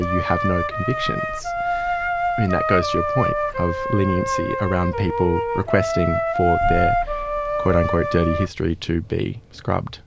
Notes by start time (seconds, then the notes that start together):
0.00 D5
0.70 D#5
1.43 F5
2.47 D#5
2.81 D5
3.53 C5
4.92 A#4
5.66 E5
6.33 F5
7.06 D5